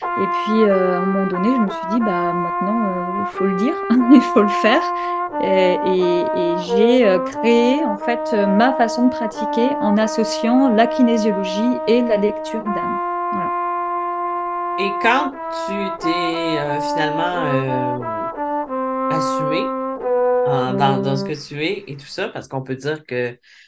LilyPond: \new Staff \with { instrumentName = "trombone" } { \time 4/4 \tempo 4 = 90 f'4 g'4 f'8 e'8 f'4~ | f'4 g'4 f'2 | d'4 dis'4 ais8 c'8 d'4 | dis'2 d'4 dis'4~ |
dis'2. f'4~ | f'2. e'4 | f'8 e'8 d'4 c'8 d'8 e'8 d'8 | c'2 b4 g4 | }